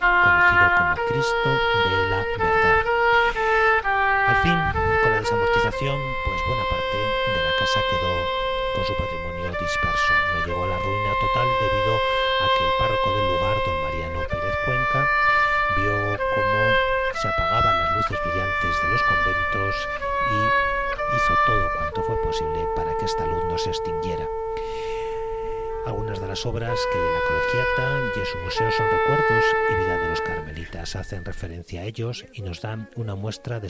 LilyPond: \new Staff \with { instrumentName = "oboe" } { \time 4/4 \tempo 4 = 63 f'4 ais'4. a'8 ais'8 a'8 | g'4 a'8 ais'8 c''2~ | c''2 d''4 c''4~ | c''2. d''4~ |
d''4 c''4 e''4 d''4~ | d''4 cis''4 d''4 a'4~ | a'1 | b'2 a'2 | }